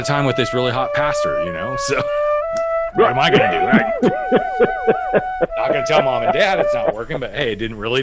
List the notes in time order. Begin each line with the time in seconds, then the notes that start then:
0.00 E5
0.74 D5
1.45 C#5
1.94 D5
2.41 E5
2.92 F#5
3.74 E5
4.00 F#5
5.48 E5
6.45 D5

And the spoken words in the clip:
of time with this really hot pastor, you know? So what am I going to do? Not going to tell mom and dad it's not working, but hey, it didn't really